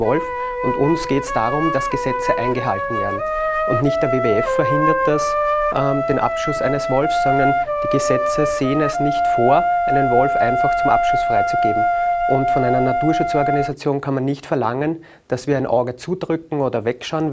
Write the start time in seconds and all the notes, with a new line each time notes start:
0.03 B4
1.26 C#5
1.89 B4
2.54 C#5
3.18 D#5
3.83 E5
4.45 C5
5.09 D5
5.73 E5
7.01 F5
7.65 D5
8.61 D#5
8.92 F5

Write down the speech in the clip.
Wolf. Und uns geht es darum, dass Gesetze eingehalten werden. Und nicht der WWF verhindert das, den Abschuss eines Wolfs, sondern die Gesetze sehen es nicht vor, einen Wolf einfach zum Abschuss freizugeben. Und von einer Naturschutzorganisation kann man nicht verlangen, dass wir ein Auge zudrücken oder wegschauen,